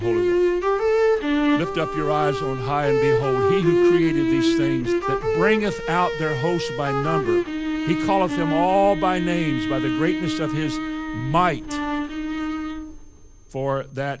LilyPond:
\new Staff \with { instrumentName = "viola" } { \time 4/4 \tempo 4 = 149 f'4. g'8 a'4 d'4 | g'2. a'4 | g'4 f'4 e'2 | f'8 g'8 a'4 ais'2~ |
ais'4 gis'8 g'8 f'8 dis'4.~ | dis'8 d'4 dis'2~ dis'8~ | dis'1~ | dis'4 d'4 dis'2 | }